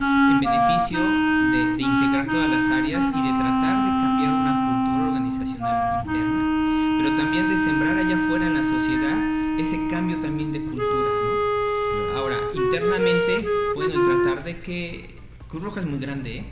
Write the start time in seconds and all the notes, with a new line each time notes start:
0.00 C#4
0.43 A#3
0.91 D#4
1.79 C#4
2.24 D#4
2.90 C#4
3.10 C4
5.58 A#3
6.04 D#4
10.76 G#4
12.54 F#4
12.78 G#4
12.96 A#4
13.42 G#4
13.77 F#4
13.91 F4